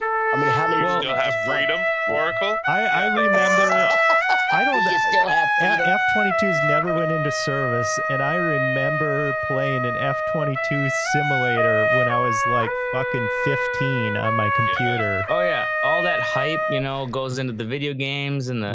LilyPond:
\new Staff \with { instrumentName = "trumpet" } { \time 4/4 \tempo 4 = 114 a'2 e''2~ | e''4 fis''4 d''4 e''4 | fis''8 g''8 a''4 gis''4 fis''4 | e''4 dis''2.~ |
dis''1 | e''4 fis''4 dis''4 cis''4 | b'2. cis''4 | fis''8 e''8 dis''2. | }